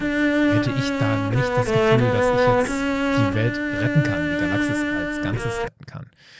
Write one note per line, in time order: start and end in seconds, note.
0.00 0.65 D4
0.65 1.32 C#4
1.33 1.66 B3
1.66 1.98 A3
1.98 2.65 B3
2.67 3.32 C#4
3.32 5.32 D4
5.36 5.68 A#3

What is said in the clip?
hätte ich da nicht das Gefühl, dass ich jetzt die Welt retten kann, die Galaxis als Ganzes retten kann.